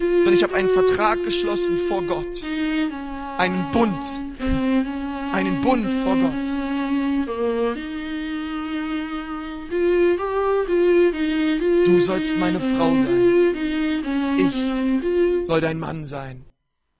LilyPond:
\new Staff \with { instrumentName = "viola" } { \time 4/4 \tempo 4 = 124 f'4 fis'4 f'2~ | f'4 dis'4 cis'2~ | cis'4 c'4 cis'2 | c'4 cis'2 ais4 |
dis'1 | f'4 g'4 f'4 dis'4 | f'4 dis'4 c'4 f'4 | dis'4 cis'4 c'4 f'4 | }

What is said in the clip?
sondern ich habe einen Vertrag geschlossen vor Gott. Einen Bund, einen Bund vor Gott. Du sollst meine Frau sein. Ich soll dein Mann sein,